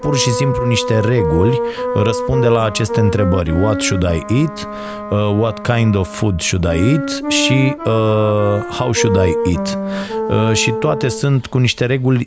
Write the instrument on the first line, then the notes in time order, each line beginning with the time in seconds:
bassoon
0.00 B3
1.15 A#3
1.74 B3
2.30 A#3
2.59 G#3
2.87 A#3
3.15 C4
3.45 C#4
4.03 G#3
6.65 C#4
7.21 D4
7.77 E4
8.36 F4
8.94 A#3
9.52 G3
10.07 A3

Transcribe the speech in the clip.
pur și simplu niște reguli, răspunde la aceste întrebări. What should I eat? Uh, what kind of food should I eat? Și uh, how should I eat? Uh, și toate sunt cu niște reguli